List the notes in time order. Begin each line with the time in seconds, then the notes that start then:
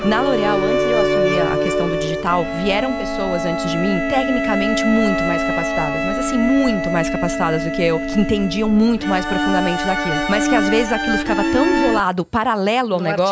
0.00 D3 F#4 A4 D5
2.25 A3 C#4 E5
8.99 D4 F#5
10.87 G5
11.25 C#4 E4 A5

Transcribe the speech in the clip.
Na L'Oréal, antes de eu assumir a questão do digital, vieram pessoas antes de mim, tecnicamente muito mais capacitadas, mas assim, muito mais capacitadas do que eu, que entendiam muito mais profundamente daquilo. Mas que às vezes aquilo ficava tão isolado, paralelo ao não negócio.